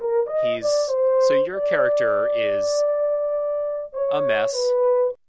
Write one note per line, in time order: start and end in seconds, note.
0.00 0.26 A#4
0.26 0.57 D#5
0.61 0.88 D5
0.88 1.48 C5
1.53 3.93 D5
3.93 4.53 C#5
4.53 5.13 B4